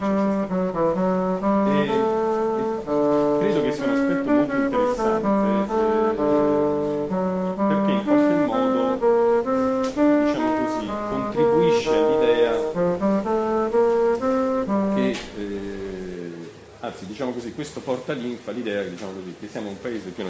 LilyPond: \new Staff \with { instrumentName = "bassoon" } { \time 4/4 \tempo 4 = 127 g4 fis8 e8 fis4 g4 | a2 d2 | cis'4 d'8 cis'8 b8 a8 g4 | a4 d2 fis4 |
g4 d'4 c'4 ais4 | c'4 d'4 dis'4 gis4 | ais4 dis2 f8 g8 | a4 ais4 c'4 g4 | }